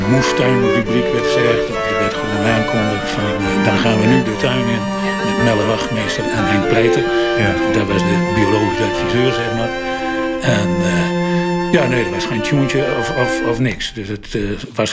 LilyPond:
<<
  \new Staff \with { instrumentName = "violin" } { \time 4/4 \tempo 4 = 141 b'4. cis''8 d''2 | e''4 fis''2. | g''4 a''4 ais''2~ | ais''2~ ais''8 a''8 g''8 f''8 |
g''2~ g''8 a''4.~ | a''4. g''2~ g''8~ | g''8 a''2.~ a''8~ | a''2 g''2 | }
  \new Staff \with { instrumentName = "violin" } { \time 4/4 fis'4 g'4 a'2 | cis''4 d''2~ d''8 c''8 | ais'4 d''2.~ | d''2.~ d''8 a'8~ |
a'8 d''4 c''2~ c''8~ | c''8 d''2 c''4.~ | c''1~ | c''4 d''2 c''8 ais'8 | }
  \new Staff \with { instrumentName = "viola" } { \time 4/4 d'4. e'8 fis'2 | a'2. d'4~ | d'4 a'4 g'2~ | g'2~ g'8 f'8 e'8 f'8~ |
f'4. e'4 f'4.~ | f'2.~ f'8 e'8~ | e'8 f'2.~ f'8~ | f'2. e'4 | }
  \new Staff \with { instrumentName = "cello" } { \time 4/4 b8 a8 g4 fis8 d4. | a4 d'4. c'8 ais8 a8 | g4 fis4 g2~ | g4 a8 ais8 c'8 d'4. |
c'8 ais4 c'4 f4 f'8 | e'8 d'8 c'8 ais4 c'4.~ | c'8 f2.~ f8 | f'8 e'8 d'8 c'8 ais4 c'4 | }
>>